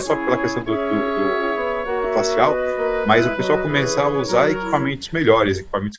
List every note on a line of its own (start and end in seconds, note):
0.00 0.65 C#3
0.00 0.65 E4
0.00 0.65 G#4
0.00 0.61 C#5
0.65 1.55 C#4
0.65 1.85 G#4
0.65 2.46 C#5
0.65 1.85 E5
1.55 1.85 B3
1.85 2.42 A#3
1.85 3.05 F#4
1.85 2.00 F#5
2.01 2.44 E5
2.42 2.73 B3
2.42 4.27 B4
2.42 3.05 D#5
2.77 3.07 A#3
3.05 3.36 G#3
3.05 3.35 E4
3.05 3.37 E5
3.36 3.66 F#3
3.36 3.66 F#4
3.36 3.67 D#5
3.66 4.26 E3
3.66 4.26 G#4
3.66 4.92 C#5
4.27 4.89 F#3
4.27 4.58 F#4
4.27 4.87 A#4
4.61 4.91 E4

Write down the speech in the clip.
só pela questão do, do, do, do facial, mas o pessoal começar a usar equipamentos melhores, equipamentos